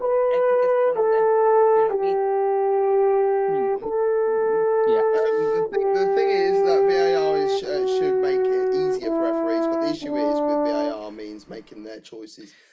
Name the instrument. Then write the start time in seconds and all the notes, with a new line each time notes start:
horn
0.00 B4
0.95 A4
1.90 G4
3.81 A4
5.71 G4
7.63 F#4
9.01 E4
10.01 D4